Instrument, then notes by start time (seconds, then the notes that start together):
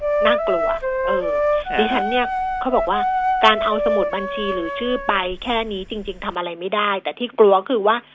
flute
0.00 D5
0.37 E5
0.81 C5
1.20 D5
1.63 F#5
2.67 E5
2.89 F#5
3.51 E5
3.70 D5
4.10 C#5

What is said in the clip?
น่ากลัวเออดิฉันเนี่ยเขาบอกว่าการเอาสมุดบัญชีหรือชื่อไปแค่นี้จริง ๆทำอะไรไม่ได้ แต่ที่กลัวคือว่า